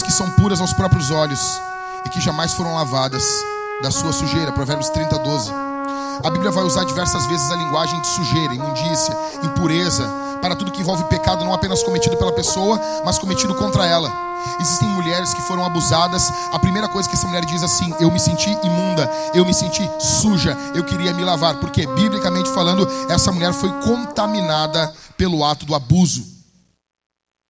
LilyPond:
\new Staff \with { instrumentName = "trombone" } { \time 4/4 \tempo 4 = 77 fis'1 | gis'4 cis'4 dis'4 cis'4 | c'4 f'2 dis'4 | cis'2 dis'4 ais4 |
dis'4 c'4 f'2~ | f'2. dis'4~ | dis'2 cis'2 | c'2 cis'4 dis'4 | }